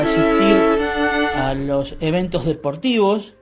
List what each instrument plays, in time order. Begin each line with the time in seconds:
0.00 cello C#4, viola E4, violin A4 E5
0.77 cello D4, viola D4, violin F#5